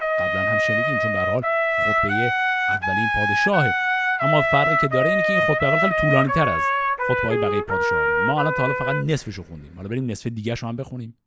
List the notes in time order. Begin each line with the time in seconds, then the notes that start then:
0.00 D#5
1.42 E5
2.09 F#5
2.81 G#5
3.52 F#5
4.19 E5
4.90 D#5
5.59 E5
5.90 D#5
6.27 C#5
6.98 B4
7.30 G#4
7.69 A#4
8.36 B4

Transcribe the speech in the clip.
قبلا هم شنیدیم چون به حال خطبه اولین پادشاهه. اما فرقی که داره اینه که این خطبه اول خیلی طولانی تر از خطبه های بقیه پادشاهانه. ما الان تا حالا فقط نصفشو خوندیم. حالا بریم نصف دیگه هم بخونیم.